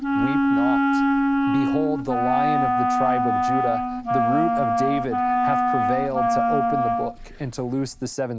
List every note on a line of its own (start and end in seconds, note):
0.00 2.03 C#4
2.05 4.04 B3
4.04 5.05 A#3
5.08 6.10 B3
6.11 7.13 A#3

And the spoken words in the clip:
Weep not. Behold, the lion of the tribe of Judah, the root of David, hath prevailed to open the book and to loose the seven